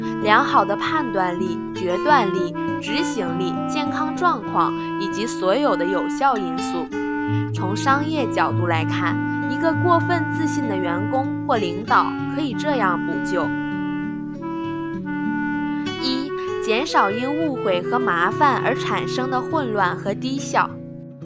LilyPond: \new Staff \with { instrumentName = "clarinet" } { \time 4/4 \tempo 4 = 96 e'2. f'4 | e'8 d'8 c'2 e'4~ | e'4 d'4 c'4 d'4 | dis'4 e'4 d'2~ |
d'2. cis'4 | d'2. e'4 | d'4. e'8 fis'4 b'4 | a'8 g'8 fis'2. | }